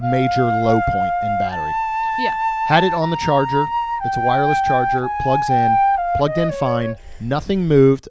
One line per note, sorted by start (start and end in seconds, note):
0.00 1.49 F5
1.49 2.99 A5
3.00 3.99 A#5
3.99 4.99 G5
5.00 5.48 G#5
5.48 5.96 G5
5.96 6.21 F5
6.23 6.48 D#5
6.48 6.98 C#5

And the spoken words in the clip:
major low point in battery. Yeah. Had it on the charger. It's a wireless charger. Plugs in. Plugged in fine. Nothing moved.